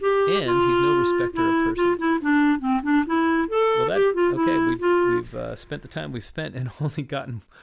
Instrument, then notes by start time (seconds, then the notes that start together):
clarinet
0.00 G4
0.44 F4
1.33 E4
1.75 F4
1.97 E4
2.21 D4
2.59 C4
2.83 D4
3.06 E4
3.48 A4
3.93 G4
4.14 F4
4.33 E4
4.78 F4